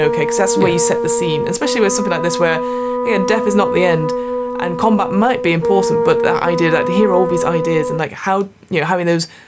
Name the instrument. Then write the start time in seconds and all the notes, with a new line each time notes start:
bassoon
0.00 A#3
1.59 B3
5.60 A#3
6.39 B3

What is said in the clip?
okay? Because that's where Yeah. you set the scene, especially with something like this, where again, death is not the end. And combat might be important, but that idea, like to hear all these ideas and like how you know having those,